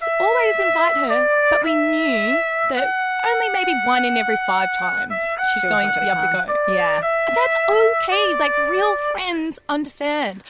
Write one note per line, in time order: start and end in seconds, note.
0.00 1.08 E5
1.08 1.63 D5
1.65 2.75 E5
2.75 5.09 F#5
5.09 5.37 E5
5.37 6.47 F#5
6.47 7.02 D5
7.02 8.10 E5
8.10 9.20 D5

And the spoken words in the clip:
always invite her, but we knew that only maybe one in every five times she's She going to be able to go. Yeah. And that's okay. Like real friends understand.